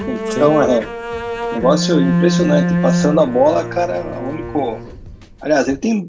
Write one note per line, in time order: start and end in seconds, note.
0.00 0.80 A3
0.84 1.61 A#3
1.61 3.21 F3
3.25 4.85 A#2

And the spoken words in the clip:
Então Sim. é um negócio impressionante. Passando a bola, cara, a, único, Aliás, ele tem,